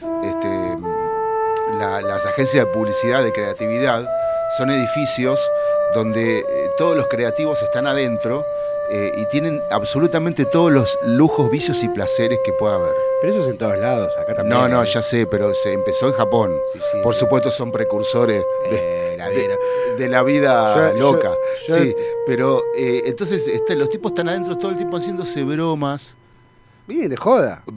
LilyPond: \new Staff \with { instrumentName = "horn" } { \time 4/4 \tempo 4 = 75 e'4 a'4. d''8 c''4~ | c''8 d''8 e''4. d''4 cis''16 b'16 | cis''4 d''2.~ | d''4 cis''4 a'8 f'8 c''4~ |
c''4 d''2 c''4~ | c''4 d''4 c''2 | b'4 c''2 ais'4~ | ais'4 a'4 f'2 | }